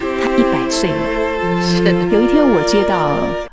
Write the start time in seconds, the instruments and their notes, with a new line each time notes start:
0.00 cello C4, viola E4, violin G4 C5
0.69 cello A3, violin A4
1.37 cello F3, viola F4
2.06 cello A#3, violin A#4 D5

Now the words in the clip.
她一百岁了。是有一天我接到